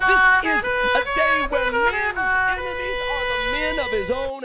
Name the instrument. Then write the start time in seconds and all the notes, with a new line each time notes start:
oboe
0.00 F#4
0.43 G#4
0.63 B4
1.05 C#5
1.51 B4
1.71 A#4
1.91 G#4
2.15 F#4
2.56 B4